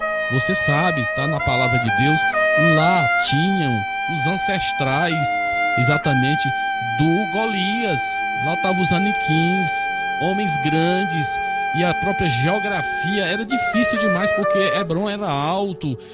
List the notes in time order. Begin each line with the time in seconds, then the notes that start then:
0.00 D#5
1.38 F5
1.86 G5
2.33 D#5
2.79 F5
3.27 G5
5.10 F5
6.03 G5
13.49 F5
13.73 D#5
13.95 D5
14.19 D#5
14.42 D5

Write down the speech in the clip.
você sabe, tá na palavra de Deus, lá tinham os ancestrais exatamente do Golias. Lá estavam os aniquins, homens grandes, e a própria geografia era difícil demais porque Hebron era alto,